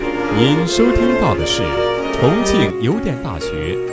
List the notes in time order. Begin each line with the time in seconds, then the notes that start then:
0.00 A#3 D4 F4 A#4
0.66 A3 F4 C5
1.36 A#3 A#4 D5
2.01 A3 G4 D#5
2.38 G3